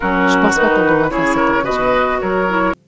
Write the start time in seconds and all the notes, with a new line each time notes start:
0.00 F#3 C#4 F#4 A#4
0.54 D#3 D#4 B4
1.09 C#3 E4 G#4 C#5
1.36 A#4
1.63 B2 F#4 B4 D#5
2.20 F#3 A#4 C#5
2.48 E4